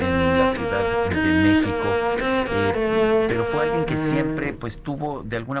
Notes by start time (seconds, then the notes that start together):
0.00 C4
0.56 A#3
1.13 D#4
1.63 A#3
2.20 C4
2.46 A#3
2.74 A3
3.32 A#3
3.87 D#3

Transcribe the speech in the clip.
en la Ciudad de México, eh, pero fue alguien que siempre pues tuvo de alguna